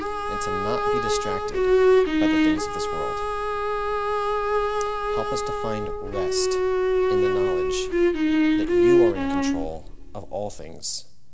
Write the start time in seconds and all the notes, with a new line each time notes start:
0.00 G#4
1.54 F#4
2.06 D#4
2.56 G#4
6.12 F#4
7.91 F4
8.14 D#4
8.68 F4
9.14 C#4